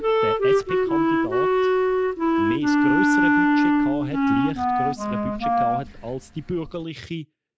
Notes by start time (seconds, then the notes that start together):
0.00 A4
0.39 G4
0.66 F#4
0.86 E4
1.28 F#4
2.16 E4
2.59 D4
4.09 C#4
4.53 B3
4.94 G#3
5.39 A#3